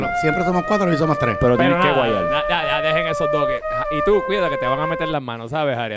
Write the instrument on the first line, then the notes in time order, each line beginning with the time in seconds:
flute
0.01 F5
0.51 D#5
1.01 D5
1.53 C5
2.05 D5
2.58 D#5
3.07 D5
3.61 D#5
3.85 D5
4.11 C5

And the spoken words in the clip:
cuatro. Siempre somos cuatro y somos tres. Pero Pero tienes que nada, guayar. na- ya, ya dejen esos dos. que- y tú, cuida que te van a meter las manos, ¿sabes, Harry?